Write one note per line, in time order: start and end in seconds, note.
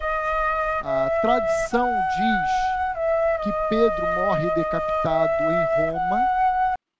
0.00 0.83 D#5
0.85 1.69 E5
1.69 2.95 F#5
2.95 3.37 E5
3.37 5.06 D#5
5.06 5.90 E5
5.92 6.76 F#5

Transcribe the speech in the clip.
A tradição diz que Pedro morre decapitado em Roma,